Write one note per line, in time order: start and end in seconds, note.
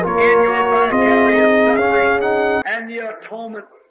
0.00 0.91 A#3
0.00 0.46 F4
0.00 0.87 A#4
0.00 0.91 C#5
0.46 0.90 F#4
0.89 1.75 C4
0.89 1.33 F4
0.89 2.62 G#4
0.89 1.76 D#5
1.33 1.77 D#4
1.75 2.62 C#4
1.75 2.21 C#4
1.75 2.19 F5
2.21 2.62 D#4
2.21 2.62 F#5